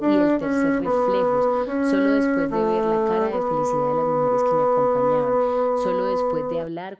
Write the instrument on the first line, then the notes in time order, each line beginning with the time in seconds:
bassoon
0.00 D4
0.40 C#4
0.84 B3
1.66 C#4
2.50 A3
3.30 B3